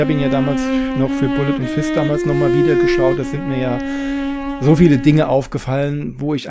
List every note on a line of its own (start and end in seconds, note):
0.00 1.06 C4
1.06 1.59 C#4
1.62 2.12 D#4
2.12 3.19 F4
3.19 5.34 C#4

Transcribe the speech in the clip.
habe ihn ja damals noch für Bullet und Fist damals nochmal wieder geschaut, da sind mir ja so viele Dinge aufgefallen, wo ich